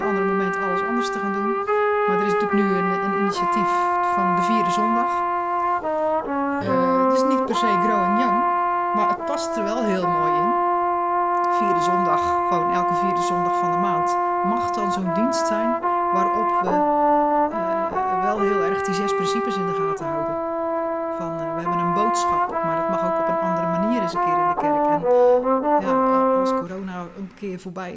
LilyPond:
\new Staff \with { instrumentName = "trombone" } { \time 4/4 \tempo 4 = 72 g'2 gis'4 g'4 | f'2. dis'8 cis'8 | c'4 f'2 e'4 | f'1~ |
f'2 e'4 f'4 | d'4 e'8 fis'8 g'2 | e'2 f'4 e'4~ | e'4 f'8 d'8 b8 c'16 d'16 c'4 | }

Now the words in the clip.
andere moment alles anders te gaan doen. Maar er is natuurlijk nu een, een initiatief van de vierde zondag. Ja. Het is niet per se Growing Young, maar het past er wel heel mooi in. Vierde zondag, gewoon elke vierde zondag van de maand, mag dan zo'n dienst zijn waarop we eh, wel heel erg die zes principes in de gaten houden. Van eh, we hebben een boodschap, maar dat mag ook op een andere manier eens een keer in de kerk. En ja, als corona een keer voorbij